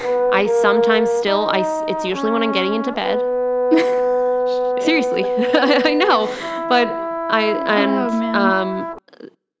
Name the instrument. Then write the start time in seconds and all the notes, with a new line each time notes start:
trombone
0.00 B3
0.42 A#3
1.25 D#4
2.13 C#4
2.99 B3
6.40 E4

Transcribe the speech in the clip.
I sometimes still I it's usually when I'm getting into bed. Seriously, I know, but I and Oh, um,